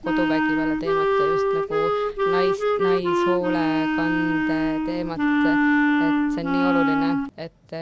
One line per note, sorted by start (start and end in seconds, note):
0.03 0.83 D#4
0.83 1.68 G4
1.68 2.11 G#4
2.16 2.57 G4
2.57 2.78 G#4
2.78 3.00 G4
3.02 3.40 F4
3.40 5.11 D#4
5.16 6.41 D4
6.41 7.27 C#4